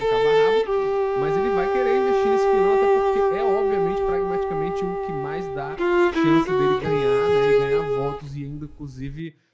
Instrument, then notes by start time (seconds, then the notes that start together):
violin
0.00 A4
0.66 G4
5.78 F4
6.14 E4
6.46 F#4
6.83 G#4